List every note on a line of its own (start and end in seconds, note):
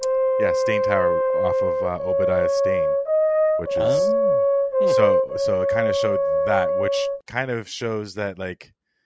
0.00 1.94 C5
1.96 3.06 C#5
3.06 3.61 D#5
3.64 4.71 C#5
4.71 5.27 C5
5.28 7.21 C#5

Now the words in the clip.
yeah Stane Tower off of uh, Obadiah Stane which is Oh. Hmm. so so it kind of showed that which kind of shows that like